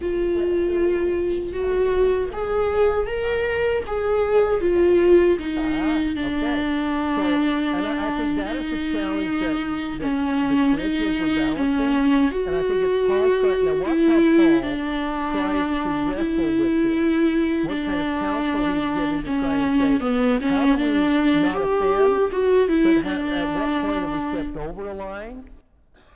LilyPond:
\new Staff \with { instrumentName = "viola" } { \time 4/4 \tempo 4 = 78 f'2 fis'4 gis'4 | ais'4 gis'4 f'4 dis'4 | d'2. dis'4~ | dis'4 cis'4 dis'4 cis'4 |
fis'2 e'4 d'4~ | d'4 e'2 d'4~ | d'4 cis'4 b8 cis'8 d'4 | g'4 fis'8 e'8 d'2 | }